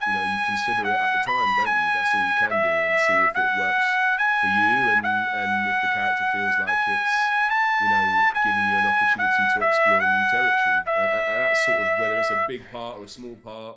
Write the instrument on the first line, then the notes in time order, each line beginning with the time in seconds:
trumpet
0.00 G#5
0.84 F#5
1.26 B5
1.65 G#5
2.50 E5
3.34 F#5
4.18 G#5
5.03 F#5
6.66 G#5
7.50 A5
8.34 G#5
9.18 F#5
9.60 E5
10.00 F#5
10.86 E5